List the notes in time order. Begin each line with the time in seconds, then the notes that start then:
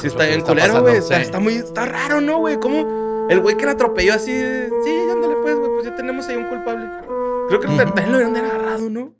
0.00 E3
2.34 A3
4.68 A#3
5.83 F4
7.06 B3
7.63 G3
8.20 A3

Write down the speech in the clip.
Sí, está bien culero, güey. Está, Sí. está muy, está raro, ¿no, güey? ¿Cómo el güey que la atropelló así, sí, ándale pues, güey, pues ya tenemos ahí un culpable. Creo que Ujú. también lo habían de agarrado, ¿no?